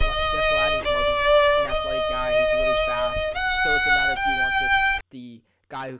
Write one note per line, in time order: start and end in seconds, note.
0.00 0.81 D#5
0.84 1.67 D5
1.68 3.34 D#5
3.34 4.16 F#5
4.16 4.99 G5